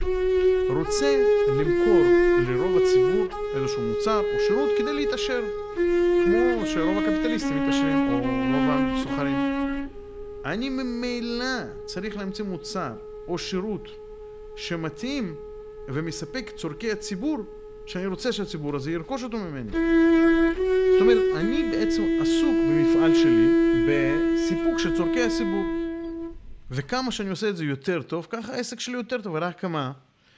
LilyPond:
\new Staff \with { instrumentName = "viola" } { \time 4/4 \tempo 4 = 73 fis'4 gis'4 f'4 fis'4 | gis'2. f'4 | dis'4 cis'4 c'4 cis'4 | gis'1~ |
gis'1~ | gis'1 | e'4 fis'4 e'2~ | e'1 | }